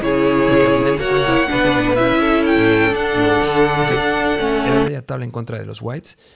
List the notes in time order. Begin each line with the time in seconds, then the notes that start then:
0.00 C#3 E4 G#4 C#5
0.98 A#3 F#4 C#5 F#5
1.26 E4
1.47 B3 D4 B4
1.95 C#4 E4 E5
2.20 A4
2.46 G5
2.90 D4 F#5
3.42 D3
3.93 D4
4.38 A3 C#4